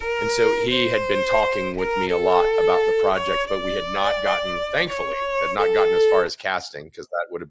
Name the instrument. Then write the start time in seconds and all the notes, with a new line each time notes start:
violin
0.00 A#4
0.69 C5
1.78 A#4
2.08 A4
3.14 C#5
3.47 D5
4.87 C#5
5.57 A4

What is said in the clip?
and so he had been talking with me a lot about the project, but we had not gotten, thankfully, had not gotten as far as casting because that would have